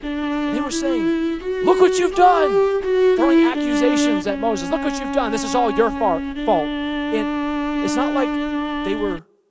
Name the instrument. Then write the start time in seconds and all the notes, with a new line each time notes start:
viola
0.02 D4
0.70 E4
1.40 F#4
2.12 G4
2.83 F#4
3.17 E4
3.53 D4
4.24 C#4
6.35 D4